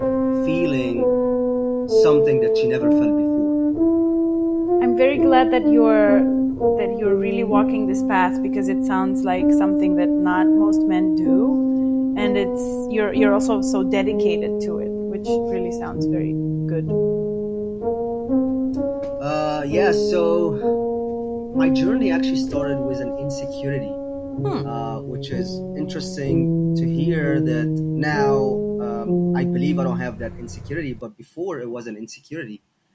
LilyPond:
\new Staff \with { instrumentName = "tuba" } { \time 4/4 \tempo 4 = 64 c'4 b4 a4 d'4 | e'4 f'8 e'8 d'8 c'8 ais8 g8 | c'2 d'4 dis'4 | c'4 b4 c'4 gis4~ |
gis16 ais8. dis4 gis4 ais8 c'8 | cis'4 gis4 ais4 c'4 | cis'2 cis4 fis4 | e4 dis4 gis4 f4 | }